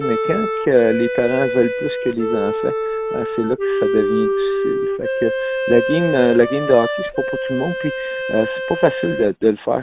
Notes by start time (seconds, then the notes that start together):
0.00 A4
0.73 B4
2.17 A4
3.58 G4
5.00 C5
6.39 D5
7.14 C5